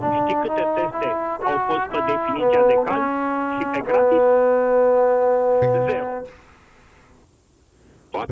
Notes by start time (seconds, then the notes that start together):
0.00 D4
0.47 D#4
0.92 E4
1.41 F#4
1.90 E4
2.38 B3
2.88 C#4
3.84 B3